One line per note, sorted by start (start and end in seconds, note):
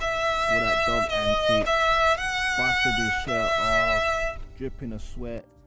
0.00 1.08 E5
1.08 1.63 D#5
1.66 2.17 E5
2.17 3.26 F#5
3.27 4.36 E5